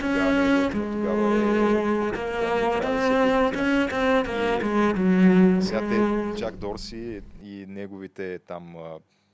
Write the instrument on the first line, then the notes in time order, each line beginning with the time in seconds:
cello
0.00 C#4
0.73 G#3
2.14 A#3
2.82 C4
3.54 C#4
3.90 C4
4.25 A#3
4.62 G#3
4.94 F#3
5.70 G#3